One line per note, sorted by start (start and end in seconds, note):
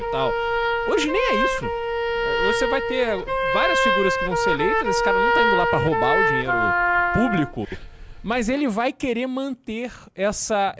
0.00 1.07 A#4
1.07 1.60 C5
1.61 3.22 A#4
3.27 4.30 C5
4.30 4.57 A#4
4.57 4.84 A4
4.84 5.91 A#4
5.91 6.44 A4
6.46 7.53 F4